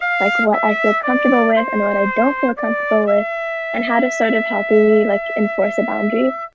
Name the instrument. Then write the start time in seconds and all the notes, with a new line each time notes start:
trumpet
0.00 F5
0.52 E5
1.03 D5
1.56 C5
2.56 D5
3.06 E5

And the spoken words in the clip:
like what I feel comfortable with and what I don't feel comfortable with, and how to sort of healthily like enforce a boundary.